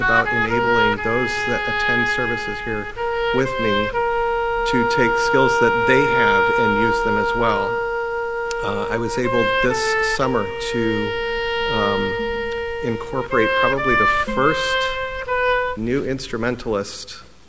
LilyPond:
\new Staff \with { instrumentName = "oboe" } { \time 4/4 \tempo 4 = 122 fis'8 gis'8 ais'4 gis'2~ | gis'2 ais'4 c''4 | ais'1~ | ais'1~ |
ais'2~ ais'8. c''4 a'16~ | a'8. ais'2.~ ais'16~ | ais'2. c''4 | d''4 c''2 b'4 | }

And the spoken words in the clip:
about enabling those that attend services here with me to take skills that they have and use them as well. Uh, I was able this summer to um, incorporate probably the first new instrumentalist